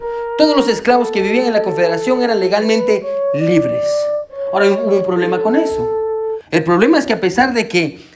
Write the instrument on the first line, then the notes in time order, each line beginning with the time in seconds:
horn
0.00 A#4
0.86 A4
2.58 B4
3.01 C#5
3.39 D5
4.29 C#5
5.13 A4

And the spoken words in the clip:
Todos los esclavos que vivían en la confederación eran legalmente libres. Ahora hubo un problema con eso. El problema es que a pesar de que